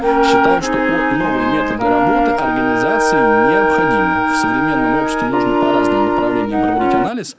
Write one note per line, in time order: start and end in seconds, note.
0.00 0.59 A#3
0.00 0.61 C#4
0.00 0.61 A#4
0.00 0.60 G5
0.59 1.17 C4
0.59 1.79 D#4
0.59 1.19 G#4
0.59 1.78 G#5
1.19 1.80 G#3
1.19 1.78 C5
1.78 2.37 A#3
1.78 2.37 D4
1.78 7.07 A#4
1.78 2.37 F5
2.37 4.72 D#3
2.37 5.29 D#4
2.37 5.01 G5
4.73 5.30 D#4
5.01 5.31 G#5
5.29 6.48 D4
5.29 6.47 F4
5.29 6.49 A#5
6.47 6.76 D#4
6.47 7.08 F#5
6.76 7.06 C#4
6.76 7.06 F4